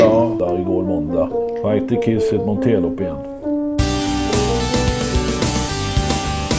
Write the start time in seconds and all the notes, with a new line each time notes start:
0.00 E4
0.46 F4
0.63 E4
0.84 D4
1.08 C4
1.30 A#3
1.68 C4
1.92 A#3
2.14 A3
2.35 A#3
2.54 C4
2.99 C#4
3.42 D4
4.26 G#3
4.46 A#3
4.68 B3
5.10 F#3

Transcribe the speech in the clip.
Ja, ja, igår måndag. Fight the Kiss i ett Montelopp igen.